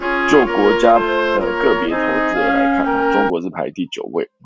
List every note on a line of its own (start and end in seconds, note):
0.00 0.46 C#4
0.00 1.88 F4
0.00 0.46 G#4
0.00 0.94 C#5
0.46 0.93 A#3
0.46 0.93 A#4
0.93 1.39 A3
0.93 1.40 C5
0.93 1.42 C5
1.39 1.87 A#3
1.39 1.87 A#4
1.39 1.87 C#5
1.87 2.35 C4
1.87 2.36 D#4
1.87 2.85 G#4
1.87 2.34 D#5
2.34 2.82 C#4
2.34 3.30 C#4
2.34 2.81 F5
2.83 3.30 A#3
2.83 3.30 A#4
2.83 3.30 G5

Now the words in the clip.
就国家呃个别投资额来看，哈，中国是排第九位，